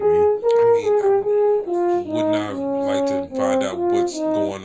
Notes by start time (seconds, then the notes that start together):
0.00 G#4
0.42 A#4
0.83 G#4
1.01 G4
1.22 G#4
1.66 F4
2.05 D#4
2.47 C#4
3.29 C4
3.71 F4
4.12 D#4